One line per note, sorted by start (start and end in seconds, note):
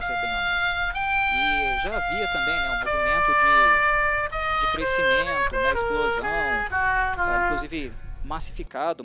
0.00 0.93 F5
0.93 1.89 G5
1.91 2.85 F5
2.85 4.29 D5
4.31 4.79 D#5
4.80 5.25 C5
5.25 5.49 C#5
5.52 5.74 C5
5.74 6.22 A#4
6.22 6.70 G#4
6.70 7.16 F#4
7.16 7.64 F4